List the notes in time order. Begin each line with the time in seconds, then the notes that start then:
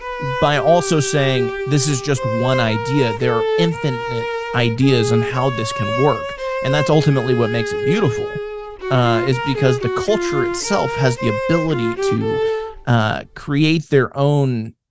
0.00 B4
0.53 G4
2.15 C5
2.66 A#4
3.19 A4
3.71 A#4
4.81 G#4
5.33 C#5
6.37 C5
6.91 G#4
8.80 F#4
9.03 F4
9.30 A#4
9.54 G#4
9.81 F#4
10.08 F4
10.63 A#4
11.16 C5
11.71 F4
11.96 G4
12.20 A4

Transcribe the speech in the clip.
by also saying this is just one idea there are infinite ideas on how this can work and that's ultimately what makes it beautiful uh, is because the culture itself has the ability to uh, create their own